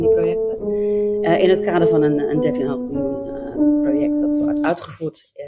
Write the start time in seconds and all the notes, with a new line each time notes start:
0.00 A3
0.60 G#3
1.77 A3
2.34 B3
2.94 C#4
3.56 D4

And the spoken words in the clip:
die projecten. In het kader van een, een 13,5 miljoen project dat wordt uitgevoerd